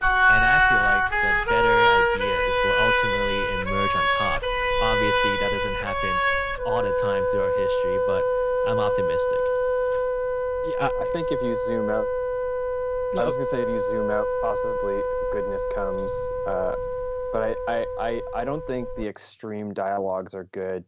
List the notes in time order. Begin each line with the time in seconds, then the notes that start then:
0.01 F#4
1.10 G#4
1.46 A#4
2.19 B4
3.65 C#5
4.41 B4
5.85 C#5
6.58 B4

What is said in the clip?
And I feel like the better ideas will ultimately emerge on top. Obviously, that doesn't happen all the time through our history, but I'm optimistic. Yeah, I think if you zoom out no. I was gonna say if you zoom out, possibly goodness comes. Uh, but I, I, I, I don't think the extreme dialogues are good.